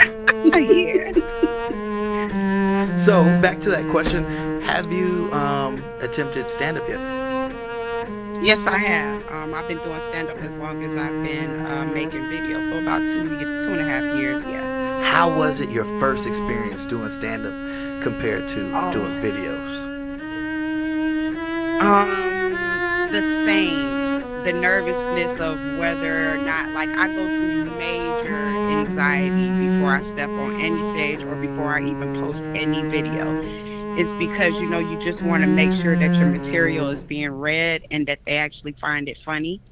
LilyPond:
\new Staff \with { instrumentName = "cello" } { \time 4/4 \tempo 4 = 52 a4 ais8 gis8 g8 f8 dis4 | gis4 ais4 c'8 ais8 gis4 | ais4 dis4. dis'4 d'8~ | d'8 c'4 gis4 cis'4.~ |
cis'4. dis'4 e'8 fis'8 f'8 | dis'8 cis'8 b4 cis'4 dis'4 | ais8 gis8 fis4 gis4 cis4 | dis4 gis4. fis8 f8 cis8 | }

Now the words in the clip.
yeah. So back to that question: Have you um, attempted stand up yet? Yes, I have. Um, I've been doing stand up as long as I've been uh, making videos. So about two two and a half years. Yeah. How was it your first experience doing stand up compared to Oh. doing videos? Um, the same. The nervousness of whether or not, like, I go through major anxiety before I step on any stage or before I even post any video. It's because, you know, you just want to make sure that your material is being read and that they actually find it funny.